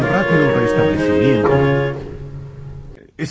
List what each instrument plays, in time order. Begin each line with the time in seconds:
0.00 double bass A#3, cello F4, horn A#4, clarinet C#5
0.29 double bass G#3
0.51 double bass F#3, cello D#4
0.76 double bass D#3
0.96 double bass G#3, horn G#4, clarinet C5
1.47 double bass C#3, cello F4, clarinet C#5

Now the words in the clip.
rápido restablecimiento. Es